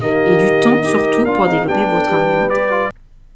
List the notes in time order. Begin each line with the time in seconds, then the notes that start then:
0.00 D#3 A#3 G4 D#5
0.79 D#4 G4 A#4
1.24 D4 F4 F5
1.45 C4 D#4 G#4
1.65 B3 D4 G4 G5
1.88 A4
2.07 G3 B4
2.49 G4 D5
2.70 F4